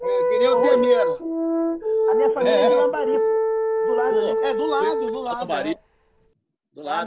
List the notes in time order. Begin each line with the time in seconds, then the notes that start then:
0.00 B4
1.20 E4
1.81 A4
2.37 B4
2.94 A4